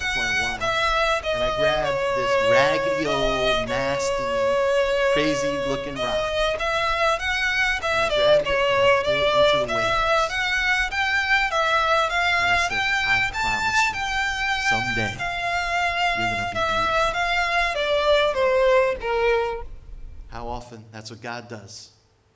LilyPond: \new Staff \with { instrumentName = "violin" } { \time 4/4 \tempo 4 = 98 fis''4 e''4 dis''4 cis''4~ | cis''4 dis''4 cis''2~ | cis''4.~ cis''16 dis''4 e''4 fis''16~ | fis''8. e''8 d''8 cis''4 d''4 e''16~ |
e''8. fis''4 g''4 e''4 f''16~ | f''8. g''4 a''4 g''4~ g''16~ | g''8. f''2~ f''16 e''4 | f''4 d''4 c''4 ais'4 | }